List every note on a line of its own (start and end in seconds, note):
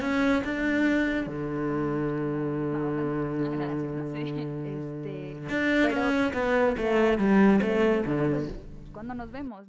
0.00 0.42 C#4
0.44 1.26 D4
1.26 5.49 D3
5.49 5.90 D4
5.90 6.32 C#4
6.33 6.75 B3
6.77 7.18 A3
7.18 7.60 G3
7.62 8.04 A3
8.06 8.48 D3